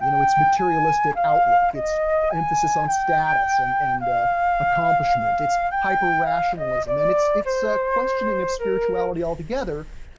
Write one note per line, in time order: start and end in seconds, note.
0.00 0.56 G5
0.56 1.13 G#5
1.15 1.72 F5
1.74 2.30 D#5
2.30 2.86 G#5
2.86 4.00 G5
4.00 5.71 F5
5.71 6.25 G5
6.25 6.54 F5
6.56 6.85 D#5
6.86 7.43 D5
7.45 8.58 C5
8.58 9.16 A#4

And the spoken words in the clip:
You know, its materialistic outlook, its emphasis on status and, and uh, accomplishment, its hyper rationalism, and its, its uh, questioning of spirituality altogether.